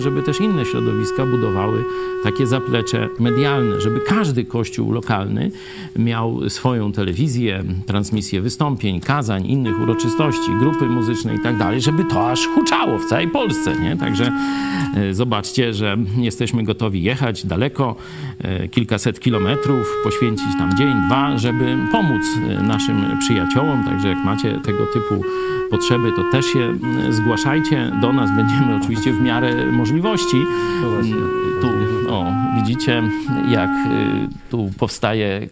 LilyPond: \new Staff \with { instrumentName = "clarinet" } { \time 4/4 \tempo 4 = 56 fis'2. gis'4 | fis'1~ | fis'4 e'4. dis'8 e'4~ | e'8 dis'8 cis'4 fis'2~ |
fis'2 gis'4 cis'4 | dis'4 cis'2 gis'8 fis'8 | f'4 dis'4 cis'4 dis'4 | f'4 fis'4 c'8 dis'8 cis'4 | }